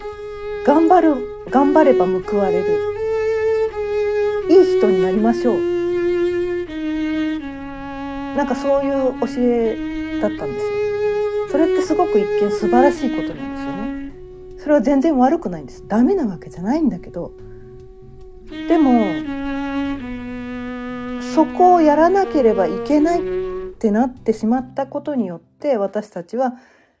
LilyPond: \new Staff \with { instrumentName = "viola" } { \time 4/4 \tempo 4 = 81 gis'2 fis'4 gis'4 | a'4 gis'4 fis'4 f'4~ | f'4 dis'4 cis'2~ | cis'4 dis'4 gis'4. fis'8 |
gis'4 f'8 dis'8 cis'4 fis'4~ | fis'1~ | fis'4 dis'4 cis'4 b4~ | b2 ais4 fis4 | }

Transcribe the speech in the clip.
頑張る頑張れば報われる。いい人になりましょう。なんかそういう教えだったんですよ。それってすごく一見素晴らしいことなんですよね。それは全然悪くないんです。ダメなわけじゃないんだけど。でもそこをやらなければいけないっってなってしまったことによって私たちは